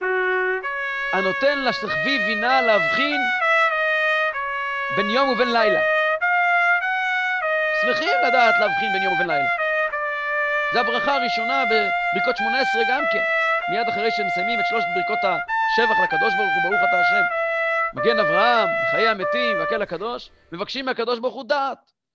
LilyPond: \new Staff \with { instrumentName = "trumpet" } { \time 4/4 \tempo 4 = 97 fis'4 cis''2 dis''4 | e''4 fis''8 e''8 dis''4 cis''4~ | cis''4 dis''4 f''4 fis''4 | dis''4 f''4 g''4 f''8 dis''8 |
d''2 f''2 | g''4 e''4 f''2~ | f''4 a''4 g''4 f''4 | e''4 d''4 e''4 d''4 | }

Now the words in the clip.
הנותן לשכבי בינה להבחין בין יום ובין לילה. שמחים לדעת להבחין בין יום ובין לילה. זו הברכה הראשונה בברכות 18 גם כן. מיד אחרי שמסיימים את שלושת ברכות השבח לקדוש ברוך הוא, ברוך אתה השם. מגן אברהם, חיי המתים והקל הקדוש, מבקשים מהקדוש ברוך הוא דעת.